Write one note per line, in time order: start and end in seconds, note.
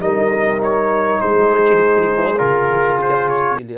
0.00 1.20 G3
0.00 2.37 D#4
0.00 1.22 A#4
0.00 0.61 D#5
0.63 1.21 C#5
1.21 2.40 G#3
1.21 3.59 G#4
1.21 2.38 C5
2.37 3.59 C#3
2.37 3.57 F4
2.37 2.98 A#4
3.01 3.28 C5
3.28 3.58 C#5